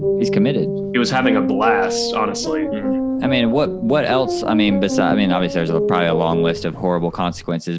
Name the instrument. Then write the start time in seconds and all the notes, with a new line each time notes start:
tuba
0.00 G3
1.21 C4
1.61 A#3
2.43 D#4
2.62 C#4
2.82 C4
3.23 C#4
3.63 F#3
4.08 F#4
4.25 F4
4.45 D#4
4.69 C#4
4.88 C4
5.27 C#4
5.66 G#3
6.08 A#3
6.30 G#3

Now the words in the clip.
He's committed. he was having a blast, honestly. I mean, what what else? I mean, besides, I mean, obviously, there's a, probably a long list of horrible consequences.